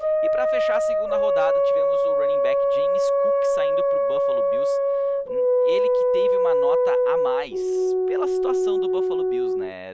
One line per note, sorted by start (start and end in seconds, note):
0.00 1.09 D#5
1.09 5.25 C#5
5.26 7.48 B4
7.51 9.72 F#4